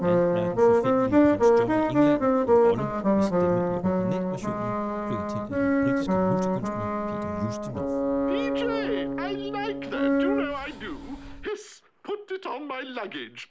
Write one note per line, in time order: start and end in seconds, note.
0.00 0.55 F3
0.55 0.82 A#3
0.82 1.09 C4
1.10 1.37 D4
1.39 1.66 A#3
1.67 1.93 D#4
1.93 2.19 D4
2.19 2.46 C4
2.46 2.73 A#3
2.76 3.03 G#3
3.03 3.30 G3
3.30 3.82 F3
3.82 4.37 F#3
4.42 5.49 G#3
5.49 6.04 C#4
6.07 6.61 F#3
6.61 7.71 G#3
7.73 9.91 C#3
9.91 10.46 C#4